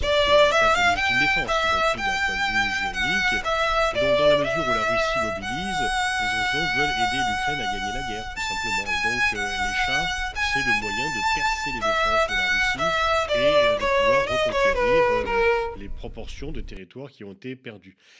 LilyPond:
\new Staff \with { instrumentName = "violin" } { \time 4/4 \tempo 4 = 122 d''4 e''8 f''8 g''4 e''4 | g''2 fis''4 e''4 | d''4 e''2 fis''4~ | fis''1~ |
fis''4 a''4 gis''4 fis''4~ | fis''4 gis''4 a''2 | e''4 fis''4 e''4 d''4 | cis''4 dis''8 cis''8 b'4 ais'4 | }